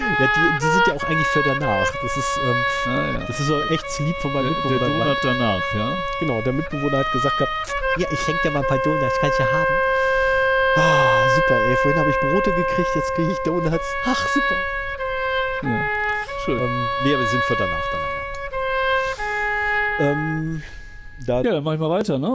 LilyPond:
\new Staff \with { instrumentName = "oboe" } { \time 4/4 \tempo 4 = 94 gis'4 ais'8 cis''4 c''8 cis''4~ | cis''4 dis''4 cis''2~ | cis''2~ cis''8 dis''4. | cis''16 c''16 cis''4 c''2~ c''8~ |
c''1~ | c''4. cis''2 c''8~ | c''8 gis'4 cis''2~ cis''8~ | cis''4 c''4 gis'2 | }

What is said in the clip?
Ja, die, die sind ja auch eigentlich für danach. Das ist, ähm, ah, ja. das ist so echt lieb von meinem der, Mitbewohner. Der Donut danach, ja? Genau, der Mitbewohner hat gesagt gehabt, ja, ich schenke dir mal ein paar Donuts, kann ich ja haben. Ah, super, ey. Vorhin habe ich Brote gekriegt, jetzt kriege ich Donuts. Ach, super. Ja, schön. Ähm, nee, aber sie sind für danach dann nachher. Ähm, da ja, dann mach ich mal weiter, ne?